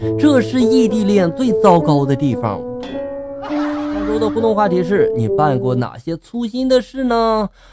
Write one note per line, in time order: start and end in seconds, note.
0.00 0.55 A2
0.59 0.88 A3
0.89 1.15 B3
1.15 1.44 C#4
1.46 1.76 A3
1.78 2.03 D4
2.03 2.30 C#4
2.30 2.88 B3
2.91 3.48 C#4
3.48 4.35 D4
4.38 4.64 C#4
4.64 4.93 B3
4.95 5.24 A3
5.26 5.83 G3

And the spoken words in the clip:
这是异地恋最糟糕的地方。上周的互动话题是你办过哪些粗心的事呢？